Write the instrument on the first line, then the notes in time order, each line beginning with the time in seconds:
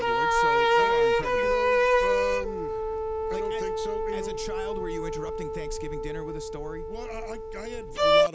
violin
0.00 A#4
1.23 B4
2.43 A4
7.96 D5